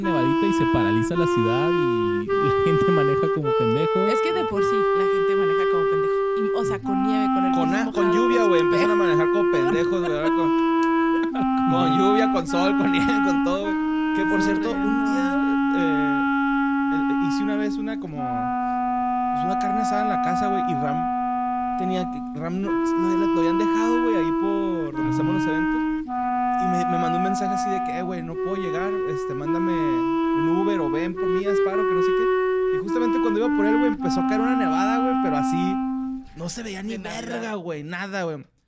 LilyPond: \new Staff \with { instrumentName = "clarinet" } { \time 4/4 \tempo 4 = 53 e'4 f'4 g'4 a'4 | g'2 c'4 f'4~ | f'4 e'4 c'4 cis'4 | dis'4 cis'2. |
b1 | e'2 dis'4 b4~ | b4 fis'4 e'4. fis'16 g'16 | fis'4 e'8 d'8 c'2 | }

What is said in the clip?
nevadita y se paraliza la ciudad y la gente maneja como pendejo. Es que de por sí la gente maneja como pendejo. Y, o sea, con nieve, con el Con, piso a- con lluvia, güey. Empiezan a manejar como pendejos, güey. Ahora con, con lluvia, con sol, con nieve, con todo, güey. Que por Es cierto, un día eh, eh, hice una vez una como. Pues una carne asada en la casa, güey. Y Ram tenía que. Ram no- lo, lo habían dejado, güey, ahí por donde Ajá. hacemos los eventos. Y me, me mandó un mensaje así de que, eh, güey, no puedo llegar. Este, mándame un Uber o ven por mí, Asparo, que no sé qué. Y justamente cuando iba por él, güey, empezó a caer una nevada, güey, pero así. No se veía ni verga, güey, nada, güey.